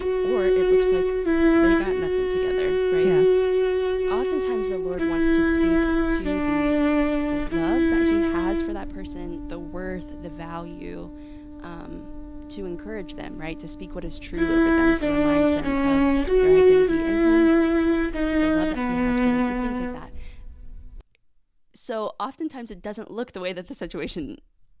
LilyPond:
\new Staff \with { instrumentName = "viola" } { \time 4/4 \tempo 4 = 96 fis'2 e'4 fis'4~ | fis'1 | e'2 d'2 | e'2 d'2~ |
d'1~ | d'2. e'4 | d'4 cis'4 fis'4 e'4~ | e'4 dis'4 b2 | }